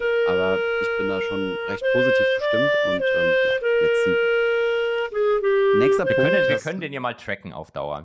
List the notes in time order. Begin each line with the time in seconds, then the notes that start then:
0.00 A#4
1.81 C5
2.40 D5
3.00 C5
3.61 A#4
5.11 G#4
5.41 G4
6.02 C5